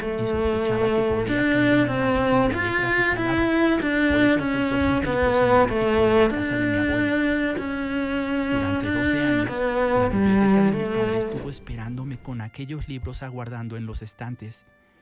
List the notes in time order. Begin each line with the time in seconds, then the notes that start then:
0.00 A3
1.27 D4
1.87 C4
2.53 F4
3.16 E4
3.81 D4
4.39 C#4
5.05 B3
5.68 A3
6.30 D4
7.58 C#4
8.83 D4
9.48 B3
10.11 G3
10.72 A3